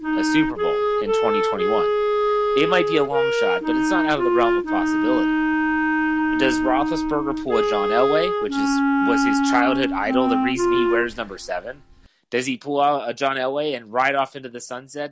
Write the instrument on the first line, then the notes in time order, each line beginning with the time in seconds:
clarinet
0.00 D#4
0.55 G#4
1.04 A4
1.56 G#4
3.10 A#4
3.61 D#4
4.16 F4
4.63 D#4
7.47 G#4
8.47 C#4
10.04 C4
10.55 F4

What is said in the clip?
a Super Bowl in 2021? It might be a long shot, but it's not out of the realm of possibility. Does Roethlisberger pull a John Elway, which is was his childhood idol, the reason he wears number seven? Does he pull out a John Elway and ride off into the sunset?